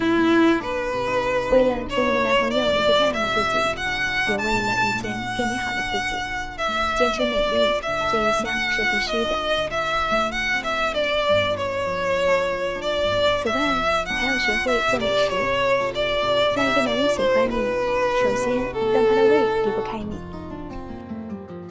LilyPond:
\new Staff \with { instrumentName = "violin" } { \time 4/4 \tempo 4 = 96 e'4 b'2 cis''4 | d''4 e''4 fis''4 a''4 | fis''2~ fis''8 e''4 d''8~ | d''8 e''4 fis''4 dis''4 e''8~ |
e''8 fis''8 e''8 d''4 cis''4.~ | cis''8 d''4 e''4 fis''4 e''8 | d''8 cis''4 d''4 e''8 d''8 c''8 | b'2 a'2 | }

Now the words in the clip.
为了给你们男朋友一个漂亮的自己，也为了遇见更美好的自己，坚持美丽这一项是必须的。此外，还要学会做美食，让一个男人喜欢你，首先让他的胃离不开你。